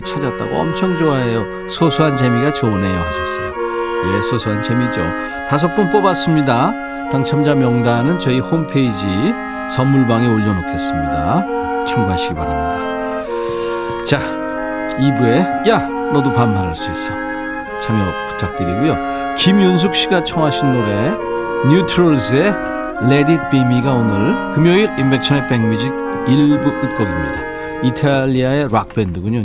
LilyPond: <<
  \new Staff \with { instrumentName = "flute" } { \time 4/4 \tempo 4 = 68 cis''2 f''4 dis''4 | cis''4 dis''4 f''2~ | f''4 dis''2. | f''4 fis''4 f''8 dis''8 cis''4 |
dis''4 f''4 fis''4 gis''4~ | gis''4 f''4 fis''4 f''8 dis''8 | cis''4 dis''4 f''4 dis''4~ | dis''4 cis''4 c''4 ais'4 | }
  \new Staff \with { instrumentName = "oboe" } { \time 4/4 ais'2 cis''4 c''4 | ais'4 gis'2. | ais'2 gis'2~ | gis'4 ais'4 c''4 ais'4~ |
ais'8 gis'4. ais'4 gis'4 | c''4 cis''2 c''4 | ais'4 gis'8 fis'8 f'4 ais'4 | gis'4. g'8 gis'2 | }
  \new Staff \with { instrumentName = "clarinet" } { \time 4/4 fis'2 gis'4. fis'8 | f'4 dis'4 cis'2~ | cis'2 c'2 | cis'2 c'4 f'4 |
dis'4 cis'8 c'16 cis'4~ cis'16 dis'4 | gis'2 cis'8 dis'8 f'4~ | f'4 dis'4 cis'2 | c'4 cis'4 dis'2 | }
  \new Staff \with { instrumentName = "bassoon" } { \time 4/4 fis2 cis4 gis4 | ais4 c'4 cis'2 | ais4 fis4 gis2 | cis'8 c'8 ais4 a4 ais4 |
c'4 cis'4 ais4 c'4 | gis4 cis'4 ais4 a4 | ais4 c'4 cis'4 g4 | gis4 ais4 c'8 cis'8 dis'4 | }
>>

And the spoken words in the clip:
찾았다고 엄청 좋아해요. 소소한 재미가 좋으네요 하셨어요. 예, 소소한 재미죠. 다섯 분 뽑았습니다. 당첨자 명단은 저희 홈페이지 선물방에 올려놓겠습니다. 참고하시기 바랍니다. 자, 2부에 야 너도 반말할 수 있어. 참여 부탁드리고요. 김윤숙 씨가 청하신 노래 뉴트럴즈의 Let It Be Me가 오늘 금요일 인백천의 백뮤직 1부 끝곡입니다. 이탈리아의 락밴드군요.